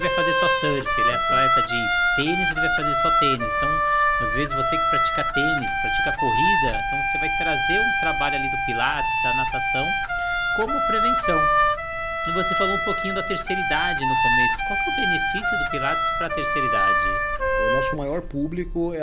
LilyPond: \new Staff \with { instrumentName = "oboe" } { \time 4/4 \tempo 4 = 107 c''4. d''8 e''4 f''4 | g''8 f''8 e''4 d''2 | e''4. f''8 g''4 a''4 | g''1 |
a''4 g''4 f''4 e''4 | d''4 e''2. | g''4 a''4 g''4. f''8 | e''4 d''2 c''4 | }